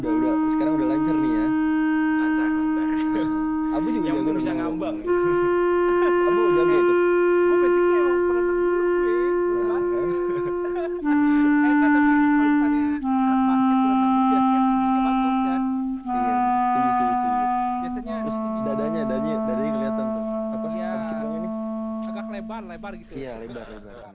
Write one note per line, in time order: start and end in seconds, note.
0.00 5.00 D#4
5.04 11.01 F4
11.01 12.99 D4
12.99 15.99 C4
16.04 18.02 B3
18.02 23.02 A3